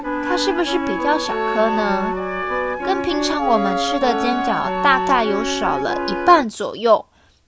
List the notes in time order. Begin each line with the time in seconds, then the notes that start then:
0.00 B3 D4 B4 G#5
0.63 C#4 E4 C#5
0.96 B3
1.23 A3 F#4 A5
1.57 G#3
1.85 F#3
2.15 D5 G#5
2.47 B3
2.78 C#4 F4 C#5
3.05 D4 F#4
3.37 C#4 G#4 F5
3.99 A3 C#4 F#5
4.31 G#3
4.60 F#3 F#4 A5
5.20 C#4 G#5
5.83 C#3 F4 B4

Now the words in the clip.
它是不是比较小颗呢？跟平常我们吃的煎饺大概有少了一半左右。